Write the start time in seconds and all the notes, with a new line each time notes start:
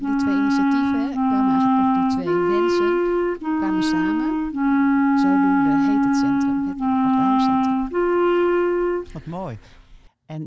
0.00 C#4
1.11 C4
2.22 F4
3.41 D#4
4.51 C#4
6.76 C4
7.90 F4